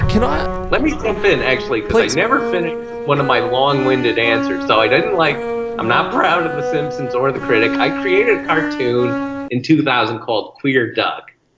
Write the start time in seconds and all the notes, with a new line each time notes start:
0.00 F#3
1.06 G#3
2.11 A#3
3.18 B3
3.67 D4
4.20 C#4
4.73 B3
5.29 A#3
5.79 F#3
6.30 B3
7.38 C#4
8.44 D4
8.96 C#4